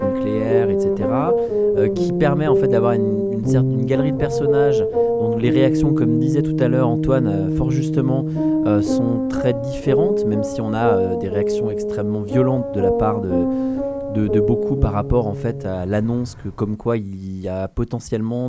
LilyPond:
\new Staff \with { instrumentName = "tuba" } { \time 4/4 \tempo 4 = 122 c'4 g4 c'8 ais8 gis8 g8 | f4 g2 c4 | c'8 ais8 a4 ais4 dis4~ | dis1~ |
dis4 dis'4 c'4 cis'4 | gis4 cis'4 ais4 gis4~ | gis4 cis'4 ais4 c'4 | cis'4 gis4 cis2 | }